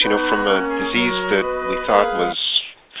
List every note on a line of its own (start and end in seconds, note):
0.00 0.47 B3
0.00 0.43 D#4
0.00 0.69 F#4
0.00 0.46 B4
0.46 0.94 A#3
0.46 0.93 C#4
0.46 1.39 C#5
0.69 0.92 G#4
0.93 1.39 F#3
0.93 1.85 F#4
0.93 1.40 A#4
1.39 1.86 B3
1.39 2.33 B4
1.39 1.86 D#5
1.85 2.11 A#3
1.85 2.32 G#4
1.85 2.33 F5
2.11 2.33 G#3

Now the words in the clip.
You know, from a disease that we thought was